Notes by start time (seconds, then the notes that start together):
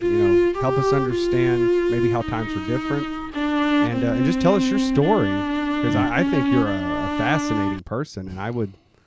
0.02 F4
0.54 G4
1.09 F4
2.19 D#4
3.34 D4
3.90 C4
5.02 D4
6.12 C#4
6.65 D4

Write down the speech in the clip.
you know, help us understand maybe how times were different and, uh, and just tell us your story. Because Mm. I, I think you're a, a fascinating person, and I would